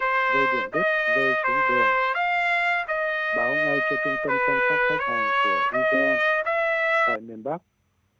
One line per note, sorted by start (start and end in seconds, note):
0.00 0.70 C5
0.72 1.43 D#5
1.43 2.14 C5
2.14 2.85 F5
2.87 4.28 D#5
4.28 4.99 B4
4.99 5.70 C#5
5.72 6.43 D#5
6.45 7.16 E5